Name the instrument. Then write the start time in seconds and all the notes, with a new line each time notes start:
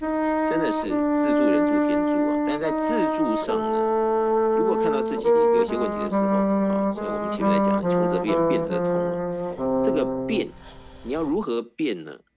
bassoon
0.00 D#4
0.87 D4
2.61 D#4
3.47 A3
5.23 A#3
5.66 G#3
6.09 G3
6.94 G#3
7.39 G3
7.81 F3
8.25 E3
8.68 F3
9.56 C3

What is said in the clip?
真的是自助人助天助啊，但是在自助上呢。如果看到自己有一些问题的时候，好，像我们前面在讲，穷则变，变则通啊。这个变，你要如何变呢？